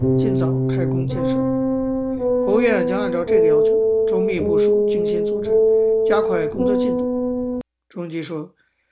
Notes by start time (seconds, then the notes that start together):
0.00 C3
1.09 C4
2.18 B3
3.26 A3
4.39 G#3
5.44 A3
6.57 B3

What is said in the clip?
尽早开工建设。国务院将按照这个要求，周密部署，精心组织。”加快工作进度。朱镕基说，